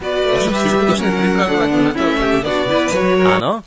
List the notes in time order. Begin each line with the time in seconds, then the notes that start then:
0.00 B3 F#4 B4 D5
0.23 A3
0.49 G3 G4 E5
0.94 F#3 C#4 A#4 F#5
1.47 D3 A3 D4
1.70 B3
1.93 A3 C#4 E4 E5
2.20 G4
2.42 B3 D4 F#4 D5
2.68 E4 B4
2.91 F#3 F#4 C#5
3.16 A#4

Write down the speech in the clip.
ja som si skutočne pripravil ako na to, ako dosť husto. Áno.